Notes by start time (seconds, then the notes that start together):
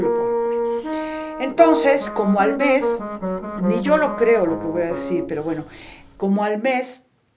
0.00 A#3
0.82 D#4
1.56 D#3
1.99 G#3
2.38 C#4
2.58 C4
2.80 A#3
2.98 G#3
3.20 F#3
3.41 G#3
3.61 F3
3.83 F#3
4.03 G#3
4.45 G#2
4.88 C#3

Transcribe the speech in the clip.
y lo pongo. Entonces, como al mes, ni yo lo creo lo que voy a decir, pero bueno, como al mes